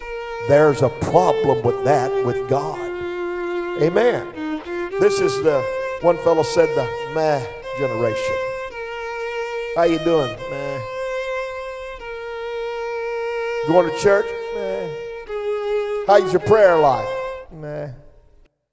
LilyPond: \new Staff \with { instrumentName = "violin" } { \time 4/4 \tempo 4 = 110 ais'2 a'4 g'4~ | g'4 f'2. | dis'8 f'8 g'4 c''4 ais'4~ | ais'2 c''2 |
ais'2 dis''4 c''4~ | c''2 ais'2~ | ais'1 | gis'4. fis'8 gis'8 ais'8 c''4 | }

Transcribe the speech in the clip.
There's a problem with that with God. Amen. This is the one fellow said the meh generation. How you doing, meh? Going to church? Meh. How's your prayer life? Meh.